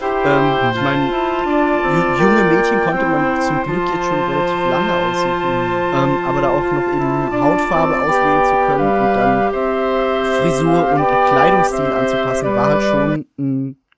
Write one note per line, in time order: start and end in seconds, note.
0.00 0.73 E4
0.00 0.73 G4
0.00 1.47 C5
0.00 0.73 G5
0.73 2.92 F4
0.73 1.10 F4
0.73 2.18 A5
1.10 1.44 E4
1.44 1.81 D4
1.44 2.94 D5
1.82 2.17 C4
2.17 2.90 A#3
2.17 3.64 G5
2.90 3.63 C4
2.90 3.67 E4
2.90 7.31 C5
3.66 6.58 F3
3.66 8.06 F4
3.66 8.05 A5
6.60 6.96 F4
6.98 7.31 E4
7.31 7.67 D4
7.31 8.76 D5
7.72 8.06 C4
8.06 8.79 B3
8.06 13.16 G4
8.06 8.78 G5
8.76 9.52 G3
8.76 9.49 B4
8.76 9.51 F5
9.52 10.97 C4
9.52 10.96 C5
9.52 10.62 E5
10.65 10.97 F5
10.96 11.69 B3
10.96 11.69 D5
10.96 11.70 G5
11.69 12.42 C4
11.69 12.44 C5
11.69 12.42 E5
12.42 13.16 G3
12.42 13.16 B4
12.42 13.15 D5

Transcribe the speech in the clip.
Ähm, Ich meine, ju junge Mädchen konnte man zum Glück jetzt schon relativ lange aussuchen. Ähm, aber da auch noch eben Hautfarbe auswählen zu können und dann Frisur und Kleidungsstil anzupassen, war halt schon ein